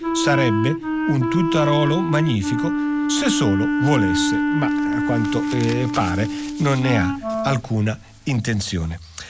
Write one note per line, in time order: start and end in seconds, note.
0.00 0.79 E4
0.79 1.17 D#4
1.17 2.37 E4
2.38 6.78 D4
6.78 7.18 C#4
7.18 7.59 A3